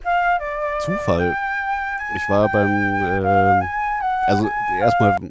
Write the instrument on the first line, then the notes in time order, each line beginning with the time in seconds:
flute
0.04 F5
0.39 D5
1.18 G5
1.98 G#5
2.41 G5
3.22 F5
3.61 G#5
4.00 F#5
4.43 G#5
4.81 F5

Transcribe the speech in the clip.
Zufall. Ich war beim, ähm, also erstmal